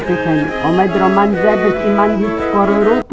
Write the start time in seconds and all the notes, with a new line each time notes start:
0.00 G#3 D#4 C5 G#5
0.46 C4 G#4 D#5
0.87 C#4 C#5 E5
1.32 B3 F#4 B4 D#5
1.54 A3
1.72 G#3 E4 E5
2.19 A3 A4 C#5
2.36 B3 D#5
2.60 C#4 G#4 E5
2.81 B3 D#4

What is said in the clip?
פי כן עומד רומן זה בסימן התפוררות